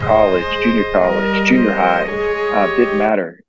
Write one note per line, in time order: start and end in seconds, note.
0.00 1.02 G#3
0.00 1.05 G#4
0.00 1.01 C5
0.00 3.09 D#5
1.01 2.06 G3
1.01 1.53 A#4
1.01 2.06 A#4
1.56 2.06 C5
2.06 3.09 G#3
2.06 2.58 G#4
2.06 3.09 C#5
2.58 3.09 G4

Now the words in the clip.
college, junior college, junior high. Uh, didn't matter.